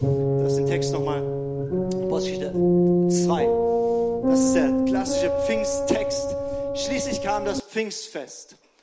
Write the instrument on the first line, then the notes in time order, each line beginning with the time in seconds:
tuba
0.01 C#3
1.70 F#3
2.53 F3
3.37 A#3
4.22 C4
5.06 C#4